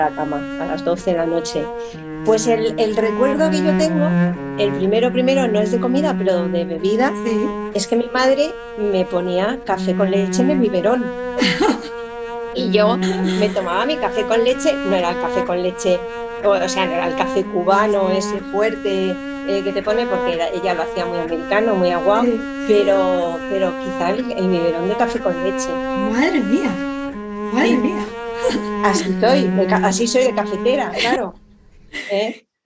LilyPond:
\new Staff \with { instrumentName = "cello" } { \time 4/4 \tempo 4 = 62 cis'4 ais4 dis4 gis8 fis8 | f8 cis8 fis2 gis4 | ais2 fis4 b4 | ais4 fis4 b4 cis'8 b8 |
ais4 c'4 gis4 cis'4~ | cis'8 b8 ais4 c'4 cis'4 | c'4 ais4 c'4 cis'4 | gis4 ais8 gis8 fis4 gis4 | }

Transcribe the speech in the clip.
la cama a las 12 de la noche. Pues el, el recuerdo que yo tengo el primero, primero no es de comida, pero de bebida, es que mi madre me ponía café con leche en el biberón. y yo me tomaba mi café con leche, no era el café con leche, o, sea, no era el café cubano, ese fuerte eh, que te pone, porque ella lo hacía muy americano, muy aguado, pero, pero quizá el, biberón de café con leche. Madre mía, madre mía. Así soy, así soy de cafetera, claro. ¿Eh?